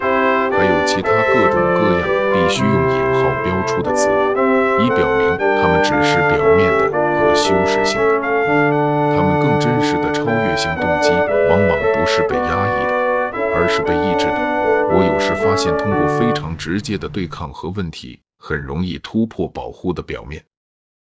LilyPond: <<
  \new Staff \with { instrumentName = "trumpet" } { \time 4/4 \tempo 4 = 117 c''4 d''4 e''4 d''4~ | d''4 c''2~ c''8 d''8~ | d''8 e''4 fis''4 g''4 f''8~ | f''8 e''4 d''4 e''4. |
f''4 fis''2. | g''4 fis''4 e''2 | d''2 e''4 fis''4~ | fis''4 e''4. d''4. | }
  \new Staff \with { instrumentName = "horn" } { \time 4/4 g'2 c''2 | b'4 g'4. a'4 g'8~ | g'4. a'4 ais'4 a'8~ | a'4 g'8 f'4 ais'4 a'8~ |
a'1~ | a'4 d''2 cis''4 | b'2 a'2 | b'2 a'2 | }
  \new Staff \with { instrumentName = "trombone" } { \time 4/4 e'4 d'4 a'2 | g'8 f'8 e'2~ e'8 d'8~ | d'8 c'2 d'4.~ | d'8 cis'4 d'2 cis'8~ |
cis'8 d'2.~ d'8 | e'4 d'4 b'4 a'4 | fis'2 e'4 d'4~ | d'2 cis'4 fis'4 | }
  \new Staff \with { instrumentName = "tuba" } { \time 4/4 c'4 b4 a8 g8 f4 | g4 c4. a4 b8~ | b8 c'4 a4 g4 d8~ | d8 a4 ais8 a8 g4 a8~ |
a8 d2~ d8 d'4 | cis'4 b8 a8 gis4 a4 | b2 cis'4 d'8 cis'8 | b8 a8 g4 a4 d4 | }
>>